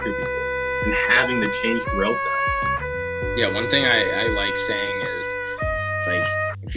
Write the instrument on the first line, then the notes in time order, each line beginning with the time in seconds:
trumpet
0.00 B4
1.85 C#5
2.80 B4
5.58 D#5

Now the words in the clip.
through before and having to change throughout that yeah. One thing I, I like saying is, it's like if